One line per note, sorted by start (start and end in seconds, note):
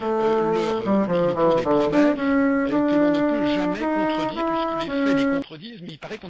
0.00 0.81 A3
0.85 1.07 G3
1.07 1.34 F3
1.34 1.61 E3
1.63 1.90 D3
1.91 2.15 D4
2.15 2.69 C#4
2.69 3.77 D4
3.80 4.34 D#4
4.35 4.86 E4
4.86 5.41 C#4